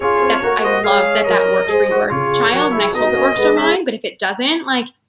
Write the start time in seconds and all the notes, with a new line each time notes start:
0.00 C#4 F4 G#4 C#5
0.21 C4
0.42 A#3 F#4 A#4
0.63 C5 D#5
0.84 G#3 G#4 C#5 F5
1.24 F#3 A#4 D#5
1.67 G#3 G#4 C5
1.90 F#4
2.09 C#3 F4 G#4 C#5
2.51 F#3 F#4 A#4
2.71 E4 G#4
2.94 B3 D#4 F#4 D#5
3.14 A#3 C#4
3.35 G#3 B3 G#4
3.55 C#4 E5